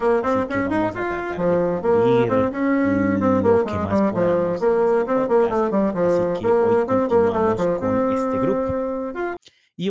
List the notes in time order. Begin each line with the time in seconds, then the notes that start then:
0.00 A#3
0.22 C4
0.49 C#4
0.69 D#4
0.94 F4
1.37 F3
1.82 A#3
2.28 C4
2.51 C#4
3.20 C4
3.42 A#3
3.64 G#3
3.89 G3
4.13 F3
4.60 A#3
5.06 C4
5.28 A#3
5.49 A3
5.70 G3
5.94 F3
6.42 A#3
6.86 C4
7.09 A#3
7.32 A3
7.57 F3
7.79 C4
9.14 F4